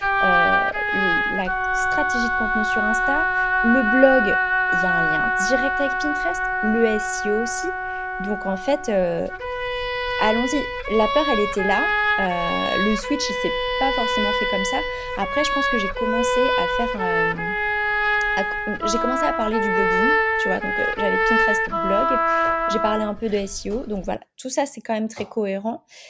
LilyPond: \new Staff \with { instrumentName = "oboe" } { \time 4/4 \tempo 4 = 83 g'4 gis'4 fis'2~ | fis'1~ | fis'1~ | fis'4 b'2 cis''4 |
gis'4 cis''4 b'2~ | b'4 cis''4 b'4. a'8 | gis'2 e'4 a'4~ | a'8 gis'8 a'4 e'2 | }